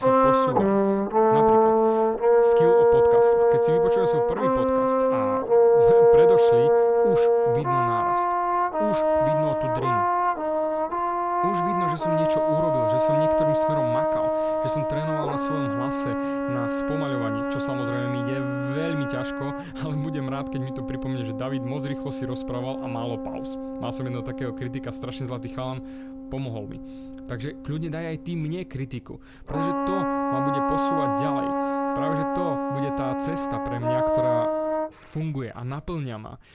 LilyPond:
\new Staff \with { instrumentName = "trombone" } { \time 4/4 \tempo 4 = 55 c'8 g8 a4 ais2 | c'4 ais2 f'4 | dis'4 f'8 dis'8 f'4 dis'4~ | dis'2 cis'2~ |
cis'2 c'2~ | c'1~ | c'2. cis'4~ | cis'2. dis'4 | }